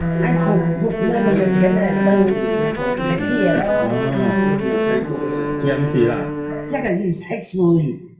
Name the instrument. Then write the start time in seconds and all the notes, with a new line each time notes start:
cello
0.00 E3
0.91 A3
1.15 G3
1.39 F#3
1.82 G3
2.29 A3
2.75 B3
2.97 C4
3.18 D4
3.66 B3
3.90 A3
4.13 G3
4.59 A3
5.02 D3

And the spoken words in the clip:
ไอ้พวกพวกนั่นมันเกิดกันเนี่ยตั้งเช็คขี้แล้ว TMC 啦，这个是七岁，